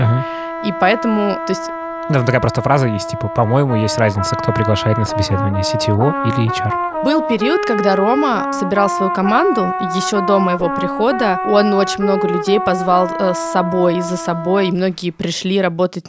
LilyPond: \new Staff \with { instrumentName = "trombone" } { \time 4/4 \tempo 4 = 130 e'1~ | e'1 | dis'4 e'2 dis'8 cis'8 | dis'4 cis'4 fis'8 f'8 dis'4 |
gis'2 cis'4 f'4 | fis'2 f'4 cis'4 | fis'2 gis'4 fis'4 | e'1 | }